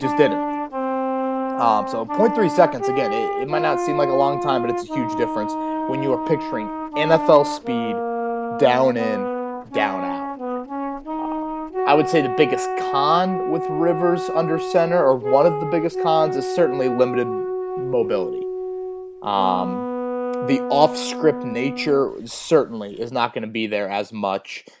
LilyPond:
\new Staff \with { instrumentName = "saxophone" } { \time 4/4 \tempo 4 = 87 d'4 c'2 d'4 | g'4 f'2 dis'4~ | dis'2 d'4 ais4~ | ais4 b4 cis'4 b8 cis'8 |
dis'4 fis'2.~ | fis'2 gis'4 fis'4~ | fis'1 | b1 | }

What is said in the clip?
just didn't. Um, so 0.3 seconds again, it, it might not seem like a long time, but it's a huge difference when you are picturing NFL speed down in, down out. Uh, I would say the biggest con with Rivers under center, or one of the biggest cons, is certainly limited mobility. Um, the off script nature certainly is not going to be there as much.